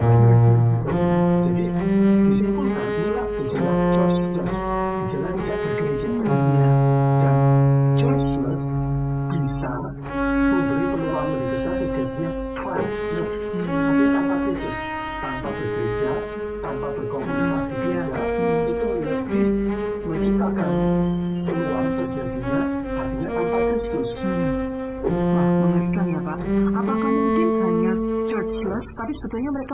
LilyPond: \new Staff \with { instrumentName = "double bass" } { \time 4/4 \tempo 4 = 67 ais,4 f4 g4 gis4 | f4 fis4 gis4 cis4~ | cis2.~ cis16 cis'8.~ | cis'16 c'2 gis4 cis'8.~ |
cis'16 dis'4 gis2 cis'8 c'16~ | c'16 ais4 c'16 g8 gis8 g8 f4 | c'4 cis'8 c'8 ais4 c'4 | f4. g8 a2 | }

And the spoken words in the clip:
mereka? Hmm. Jadi disimpulkan inilah gejala churchless, gejala tidak bergereja. Hmm, ya. Dan churchless bisa memberi peluang lebih besar terjadinya Christless. Hmm. Artinya tanpa Kristus, tanpa bergereja, tanpa berkomunitas di Hmm, gereja, ya. Hmm. itu lebih menciptakan peluang terjadinya artinya tanpa Kristus. Hmm. Wah, mengerikan ya Pak. Apakah mungkin hanya churchless, tapi sebetulnya mereka